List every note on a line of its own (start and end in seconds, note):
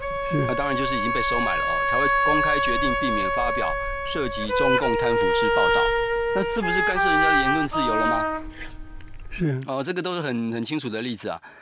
0.00 4.46 C#5
4.48 4.81 B4
4.81 6.59 A#4
6.61 6.94 G#4
6.94 7.66 G4
7.71 8.43 D#4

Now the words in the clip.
是那当然就是已经被收买了哦，才会公开决定避免发表涉及中共贪腐之报道。那这不是干涉人家的言论自由了吗？是，哦，这个都是很很清楚的例子啊。